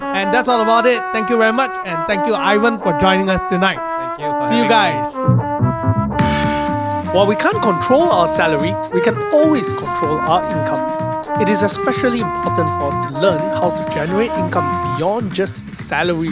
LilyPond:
\new Staff \with { instrumentName = "trombone" } { \time 4/4 \tempo 4 = 128 cis'8 d'8 e'4 fis'2 | e'8 d'8 cis'4 d'4 fis'4 | e'4 d'2 c'8 d'8 | e'4 d'2 dis'4 |
f'4 dis'2 ais'8 gis'8 | g'4 f'4 dis'2 | d'4 g'4 f'2 | dis'2 cis'8 dis'8 f'4 | }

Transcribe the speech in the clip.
And that's all about it. Thank you very much. And thank you, Ivan, for joining us tonight. Thank you. For See you guys. me. While we can't control our salary, we can always control our income. It is especially important for us to learn how to generate income beyond just salary